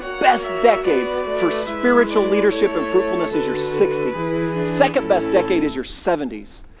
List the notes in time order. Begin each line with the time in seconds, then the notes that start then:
0.00 A#3 F#4 C#5 F#5
0.43 E5
0.83 B3 B4 D5
1.25 A3
1.65 G#3 E4 E5
2.09 D5
2.48 A3 A4 C#5
3.30 D3 F#4 B4
4.12 E3 E4 G#4
4.54 D4
4.94 A2 C#4 E4 A4